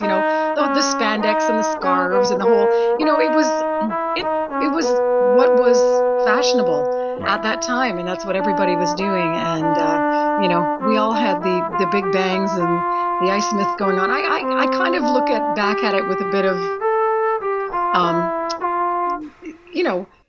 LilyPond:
\new Staff \with { instrumentName = "trombone" } { \time 4/4 \tempo 4 = 100 dis'4 cis'4 dis'4 cis'8 b8 | ais4 dis'4. e'8 dis'8 cis'8 | b1 | e'2 d'4 e'4 |
d'2 c'8 d'8 e'8 f'8 | g'8 e'8 f'2 g'4 | c'4 d'4 g'2 | a'4 g'8 f'8 e'4 f'4 | }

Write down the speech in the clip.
you know, the, the spandex and the scarves and the whole, you know, it was, it, it was what was fashionable Right. at that time, and that's what everybody was doing. And uh, you know, we all had the the big bangs and the ice myth going on. I, I I kind of look at back at it with a bit of, um, you know,